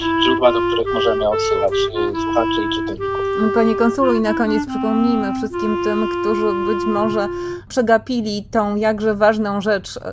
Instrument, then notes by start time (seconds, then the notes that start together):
clarinet
0.00 E4
0.41 F4
0.83 G4
1.28 A4
1.68 G4
1.92 F4
2.11 E4
2.97 G4
3.99 F4
4.23 E4
4.44 D4
4.65 C4
5.49 F4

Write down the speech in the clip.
źródła, do których możemy odsyłać y, słuchaczy i czytelników. Panie konsulu, i na koniec przypomnijmy wszystkim tym, którzy być może przegapili tą jakże ważną rzecz.